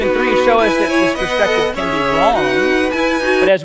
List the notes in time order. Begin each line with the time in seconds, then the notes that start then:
0.00 B3 D#4 F#4 B4
0.58 E4 B4 G#5
0.88 C#5
1.14 B3 B4 D#5 F#5
1.44 A4
1.74 C#4 G#4 C#5 E5
2.33 D#4 F#4 B4 F#5
2.90 E4 G#5
3.20 D#4 F#4